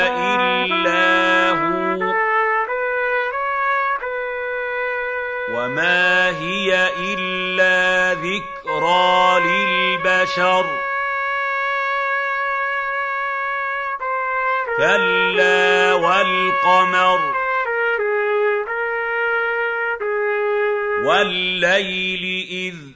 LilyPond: \new Staff \with { instrumentName = "trumpet" } { \time 4/4 \tempo 4 = 90 b4 e'2 a'4 | b'4 cis''4 b'2~ | b'4 cis''2.~ | cis''4 c''2 cis''4~ |
cis''1~ | cis''4 c''4 ais'4 gis'4 | cis''2 c''8 ais'8 gis'4 | ais'2 gis'2 | }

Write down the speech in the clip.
إِلَّا هُوَ وَمَا هِيَ إِلَّا ذِكْرَىٰ لِلْبَشَرِ كَلَّا وَالْقَمَرِ وَاللَّيْلِ إِذْ